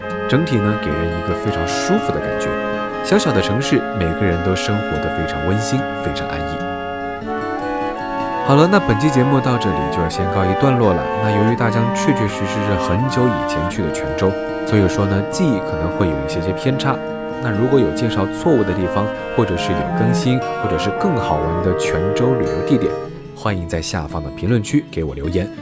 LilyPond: <<
  \new Staff \with { instrumentName = "flute" } { \time 4/4 \tempo 4 = 83 dis''2 f''4 dis''4 | gis''4 f''2.~ | f''2 fis''8 gis''8 a''4 | gis''4 a''4 g''4 a''4 |
ais''4 a''2 g''4~ | g''1~ | g''2. f''8 g''16 gis''16 | f''4.~ f''16 dis''2~ dis''16 | }
  \new Staff \with { instrumentName = "clarinet" } { \time 4/4 c''2 cis''4 c''4 | dis''4 cis''2.~ | cis''2 a'8 b'8 cis''4~ | cis''2 d''4 c''4 |
d''4 dis''4 d''4 ais'4~ | ais'1~ | ais'2 c''4. gis'8 | ais'4. gis'8 g'2 | }
  \new Staff \with { instrumentName = "trombone" } { \time 4/4 gis'1~ | gis'1~ | gis'2 fis'2 | f'4 fis'4 g'4 fis'4 |
g'2 f'4 dis'4~ | dis'1~ | dis'1~ | dis'8 c'8 d'4 ais2 | }
  \new Staff \with { instrumentName = "cello" } { \time 4/4 gis2 cis'4 gis4 | c'4 cis'2.~ | cis'2 d'4 cis'8 b8 | cis'8 b8 a4 b4 a4 |
g4 c'4 d'4 dis'4~ | dis'4 dis2. | dis'4. d'8 c'8 ais8 gis8 f8 | ais4 ais,4 dis2 | }
>>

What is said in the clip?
整体呢，给人一个非常舒服的感觉。小小的城市，每个人都生活得非常温馨，非常安逸。好了，那本期节目到这里就要先告一段落了。那由于大江确确实实是很久以前去的泉州，所以说呢，记忆可能会有一些些偏差。那如果有介绍错误的地方，或者是有更新，或者是更好玩的泉州旅游地点，欢迎在下方的评论区给我留言。